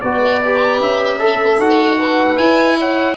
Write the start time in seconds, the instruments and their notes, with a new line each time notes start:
0.00 tuba B3, trombone F#4, horn B4, trumpet D5
0.44 trombone G4
0.79 tuba C#4, trumpet E5
1.19 trombone A4, horn A4
1.58 tuba D#4, trombone F#4, trumpet F#5
1.98 horn B4
2.37 trombone E4, tuba E4, trumpet G#5
2.78 horn C#5, trumpet F#5